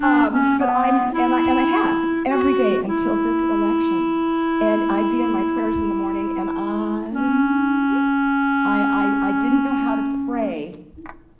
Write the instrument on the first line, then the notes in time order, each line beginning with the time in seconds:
clarinet
0.00 D4
0.31 C#4
0.59 B3
1.12 E4
2.27 F#4
2.86 E4
7.11 C#4